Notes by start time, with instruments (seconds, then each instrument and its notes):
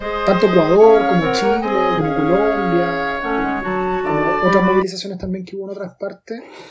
0.00 bassoon G#3, clarinet G#4, oboe C5, flute D#5
0.78 bassoon C#4, oboe C#5, flute F5
1.20 bassoon C4, clarinet A#4, flute F#5
1.42 bassoon A#3
1.61 bassoon C4, clarinet G#4, oboe D#5, flute G#5
2.00 bassoon C#4, oboe C#5, flute F5
3.21 bassoon A3, clarinet C#4, flute F#5
3.42 bassoon G#3
3.61 bassoon F#3, clarinet F#4, flute A5
4.02 bassoon D3, oboe D5
4.42 bassoon G3, clarinet G4, flute B5
4.61 clarinet F#4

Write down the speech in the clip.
tanto Ecuador como Chile, como Colombia, eh, como otras movilizaciones también que hubo en otras partes,